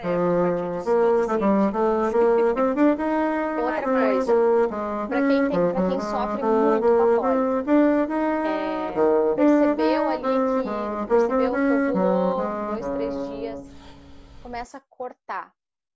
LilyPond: \new Staff \with { instrumentName = "bassoon" } { \time 4/4 \tempo 4 = 141 f2 ais4 a16 g8. | a4 ais4 c'8 d'8 dis'4~ | dis'4 c'4 ais4 gis4 | cis'4 f8 fis8 gis4 a4 |
ais4 c'4 d'4 dis'4~ | dis'4 dis4 d'4 dis'4 | c'4 gis4 ais8 c'8 cis'4 | fis4 gis4 cis2 | }